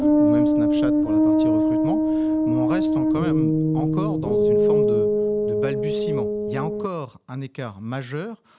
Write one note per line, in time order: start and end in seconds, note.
0.00 1.03 D4
1.03 3.14 D#4
3.17 4.22 D#3
4.24 6.86 G#3